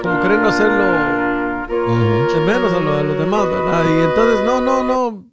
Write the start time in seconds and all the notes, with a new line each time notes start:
0.00 A#2 D4 F4 A#4
1.67 A#3 F4 A#4 C#5
2.50 F#3 F#4
3.31 B3 B4 D#5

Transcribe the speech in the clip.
como queriendo hacerlo De menos a, lo- a los demás, ¿verdad? Y entonces, no, no, no,